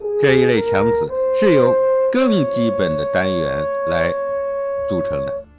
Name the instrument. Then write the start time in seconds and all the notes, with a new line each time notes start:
horn
0.00 G#4
0.54 A#4
1.09 C5
2.16 C#5